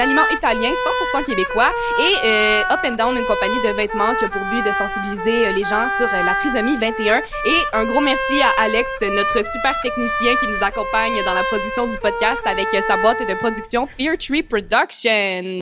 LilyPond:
\new Staff \with { instrumentName = "oboe" } { \time 4/4 \tempo 4 = 140 a'4 b'2 cis''8 b'8 | ais'4 fis'2 b'4~ | b'4 a'4 g'2 | a'4 g'2. |
a'4 d''4 c''2~ | c''4 d''4 e''4 d''4~ | d''4 c''2. | ais'4 a'2. | }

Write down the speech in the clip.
aliments italiens 100% québécois et euh, Up and Down, une compagnie de vêtements qui a pour but de sensibiliser euh, les gens sur euh, la trisomie 21. Et un gros merci à Alex, notre super technicien qui nous accompagne dans la production du podcast avec sa boîte de production Peer Tree Production.